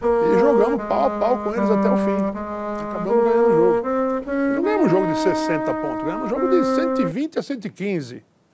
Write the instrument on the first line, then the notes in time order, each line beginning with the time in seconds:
bassoon
0.01 A#3
0.76 G#3
1.55 G3
2.33 G#3
3.07 A#3
3.82 C4
4.26 C#4
4.61 D#4
6.34 C4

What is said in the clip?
E jogamos pau a pau com eles até o fim. Acabamos ganhando o jogo. E não ganhamos um jogo de 60 pontos, ganhamos um jogo de 120 a 115.